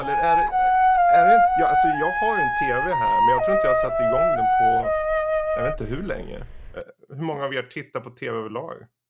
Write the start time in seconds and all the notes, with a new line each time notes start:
0.00 G#5
0.49 F#5
0.97 F5
1.45 F#5
1.92 G#5
2.90 A#5
3.38 D#5
3.87 E5
4.35 F#5
4.82 D#5